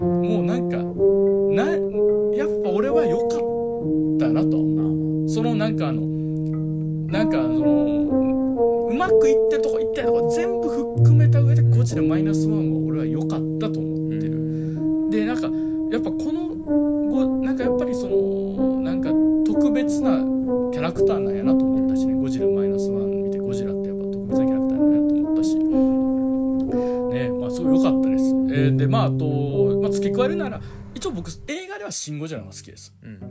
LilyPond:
\new Staff \with { instrumentName = "tuba" } { \time 4/4 \tempo 4 = 63 f4 g4 gis4 ais4 | dis2.~ dis8 dis'8 | d'8 c'8 ais8 a4 ais4 ais,8~ | ais,8 dis2. dis'8~ |
dis'4. d'8 c'8 b8 g8 c'8 | dis'8 d'8 c'8 b8 g8 c'4 g8~ | g4. c'8 d'8 dis'8 c'4 | b4 c'4 c4 g4 | }